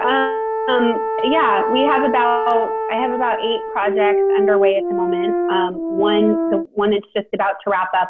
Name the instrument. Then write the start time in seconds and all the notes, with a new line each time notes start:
horn
0.00 A4
3.82 G4
4.75 F4
5.72 E4